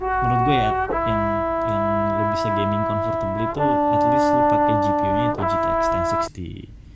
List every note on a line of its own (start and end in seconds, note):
0.00 0.90 F#4
0.91 3.57 E4
3.57 5.36 D4
5.41 6.28 E4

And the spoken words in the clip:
menurut gue ya yang yang lo bisa gaming comfortable itu at least lo pakai GPU-nya itu GTX 1060